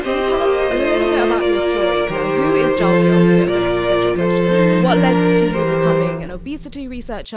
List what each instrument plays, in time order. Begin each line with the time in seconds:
0.00 cello C4, viola G4, violin C5 D#5
0.35 cello A#3
0.70 cello A3, viola F4
1.38 cello A#3, violin A#4 D5
2.08 cello D#3, viola G4, violin C5
2.77 cello F3, viola F4, violin A4
3.45 cello A#2, violin A#4 D5
4.15 cello F3, violin A4 C5
4.52 viola D#4
4.83 viola D4, violin A#4
5.51 cello E3, viola G4, violin C5